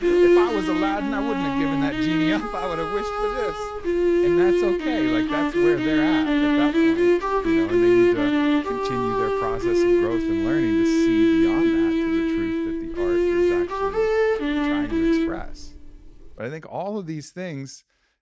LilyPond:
\new Staff \with { instrumentName = "viola" } { \time 4/4 \tempo 4 = 125 f'4 dis'4 cis'2 | dis'4 gis'2. | f'2 dis'4 d'8 f'8 | dis'4 d'4 e'8 f'8 g'8 e'8 |
f'4 d'4 g'2 | f'4 e'2.~ | e'2. f'4~ | f'8 g'8 a'4 d'4 e'4 | }